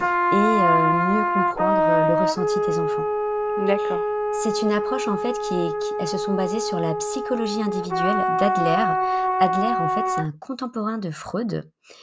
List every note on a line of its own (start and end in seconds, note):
0.00 1.56 F4
1.58 2.36 D#4
2.36 7.88 G#4
7.89 10.26 F#4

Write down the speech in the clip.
et mieux comprendre le ressenti des enfants. D'accord. C'est une approche en fait qui, est, elles se sont basées sur la psychologie individuelle d'Adler. Adler en fait c'est un contemporain de Freud